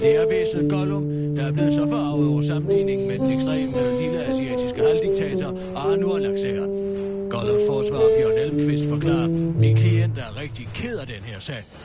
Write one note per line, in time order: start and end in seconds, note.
0.00 0.53 A3
0.53 1.57 D3
1.57 2.10 D4
2.10 2.63 D3
2.66 3.18 G3
3.18 3.71 C4
3.72 4.25 B3
4.25 4.48 C4
4.48 4.74 B3
4.78 5.03 A3
5.03 5.30 G3
5.30 5.82 F#3
5.82 7.41 G3
7.41 7.94 G#3
7.96 8.48 A3
8.48 9.01 D3
9.01 9.54 E3
9.56 10.09 A2